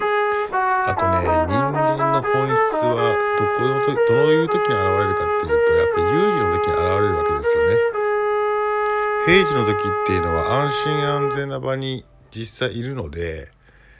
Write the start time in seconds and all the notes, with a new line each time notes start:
0.00 G#4
0.52 F#4
0.97 E4
1.26 D#4
1.48 C#4
1.74 D#4
1.98 E4
2.23 G#4
2.48 A4
2.71 D#4
2.96 G#4
3.95 A#4
4.47 G#4
5.48 A#4
5.93 G#4
7.42 A#4
7.93 G#4